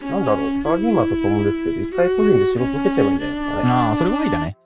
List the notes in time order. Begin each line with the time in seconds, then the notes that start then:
0.01 C#4
0.65 E4
1.92 F#4
2.57 C#4
3.20 D4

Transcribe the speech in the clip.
か、なんだろう、サラリーマンだと思うんですけど、一回個人で仕事受けちゃえばいいんじゃないですかね。ああ、それはありだね。